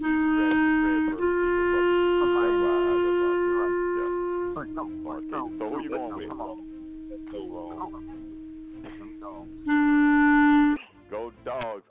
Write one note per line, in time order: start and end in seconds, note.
0.00 1.13 D#4
1.18 4.57 F4
4.57 9.65 D#4
9.65 10.77 D4